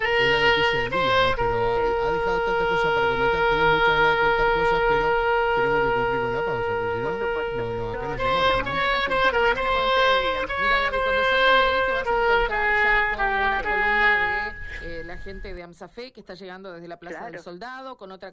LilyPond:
\new Staff \with { instrumentName = "oboe" } { \time 4/4 \tempo 4 = 132 ais'2 c''4 ais'4~ | ais'1~ | ais'1~ | ais'1~ |
ais'2 c''4 cis''4 | c''8 ais'8 c''2 cis''4 | c''2~ c''8 ais'4 gis'8~ | gis'4 g'4 gis'2 | }